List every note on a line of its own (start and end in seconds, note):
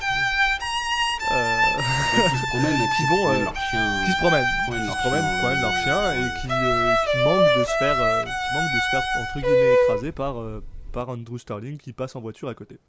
0.00 0.59 G5
0.60 1.18 A#5
1.19 1.78 A5
1.78 2.34 A#5
2.34 3.51 A5
3.55 4.70 G5
4.70 6.47 F#5
6.49 7.06 E5
7.06 7.65 D5
7.67 8.25 E5
8.25 9.43 F#5
9.43 10.01 B4